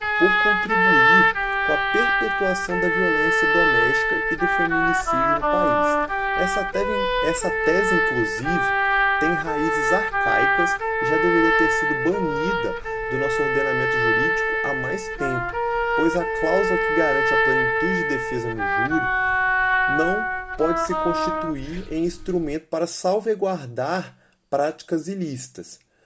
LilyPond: \new Staff \with { instrumentName = "oboe" } { \time 4/4 \tempo 4 = 89 gis'4 a'4 g'2 | a'2~ a'8 g'8 fis'8 e'8 | d'4 g'4 b'4 a'4~ | a'8 g'4. a'4 g'4 |
a'2 ais'4 a'4~ | a'2~ a'8 f'8 ais'4 | a'2.~ a'8 g'8 | fis'2~ fis'8 e'8 dis'4 | }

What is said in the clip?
por contribuir com a perpetuação da violência doméstica e do feminicídio no país. Essa tese, essa tese inclusive, tem raízes arcaicas e já deveria ter sido banida do nosso ordenamento jurídico há mais tempo, pois a cláusula que garante a plenitude de defesa no júri não pode se constituir em instrumento para salvaguardar práticas ilícitas.